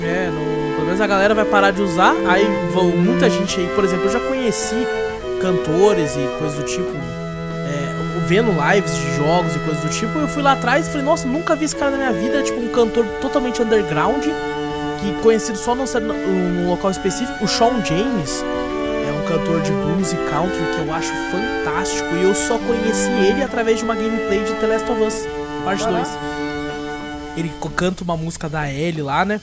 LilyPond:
<<
  \new Staff \with { instrumentName = "violin" } { \time 4/4 \tempo 4 = 69 a'4. b'8 c''4. d''8 | e''4 fis''4 dis''2 | e''1~ | e''4. cis''4 fis''4.~ |
fis''2~ fis''8 e''8 fis''4~ | fis''4 d''2 e''8 fis''8 | g''4 fis''4 g''4 e''4~ | e''4 fis''2. | }
  \new Staff \with { instrumentName = "violin" } { \time 4/4 e'2 a'4. b'8 | c''2 b'2~ | b'1~ | b'4. a'2~ a'8~ |
a'1 | cis''4 fis'4 b'8. a'16 g'8 a'8 | ais'8 a'4. b'4 a'4~ | a'1 | }
  \new Staff \with { instrumentName = "viola" } { \time 4/4 c'4. d'8 e'4 f'4 | g'4 a'4 fis'8 a'8 fis'16 g'16 fis'8 | gis'1~ | gis'4. e'4 d'4.~ |
d'1 | cis'4 d'4 g'4 e'4~ | e'4 d'2 cis'4~ | cis'4 d'2. | }
  \new Staff \with { instrumentName = "cello" } { \time 4/4 a2~ a8 g8 f4 | c'4 a4 b2 | e1~ | e4. a4 d'4.~ |
d'8 d4 d'2 cis'8 | b8 ais8 b8 a8 g4 c'4 | cis'4 d'4 g4 a4~ | a4 d2. | }
>>